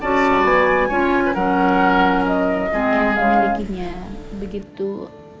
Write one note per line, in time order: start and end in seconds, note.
0.00 0.43 C#4
0.00 0.89 F#4
0.00 0.88 D5
0.00 0.45 A5
0.43 0.88 B3
0.43 1.34 G#5
0.88 1.35 C#4
0.88 1.34 F4
0.88 1.22 C#5
1.25 1.33 B4
1.33 2.70 F#3
1.33 2.70 C#4
1.33 2.69 A#4
1.33 2.24 F#5
2.26 3.15 D#5
2.72 3.17 G#3
2.72 3.17 C4
2.72 3.63 G#4
3.15 3.62 C#3
3.15 3.62 G#3
3.15 3.60 F5